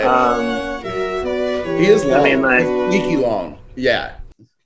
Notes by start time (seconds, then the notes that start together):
0.00 A#3 C#4 C#5 F#5
0.82 F#3 F#4 A#4 E5
1.22 B3 B4 D5
1.63 E3 G4 C#5
2.07 F#3 F#4 A#4
2.27 E4
2.45 B3 D4 F#4 B4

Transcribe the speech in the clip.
Um, he is long. I mean, like sneaky long. Yeah.